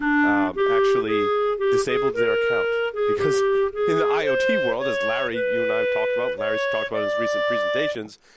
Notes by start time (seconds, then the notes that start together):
0.00 D4
0.55 G4
1.05 G#4
1.58 G4
1.86 G#4
2.13 A#4
2.93 G#4
3.18 G4
3.72 G#4
4.22 C5
4.78 C#5
5.33 B4
6.37 C#5
6.91 D5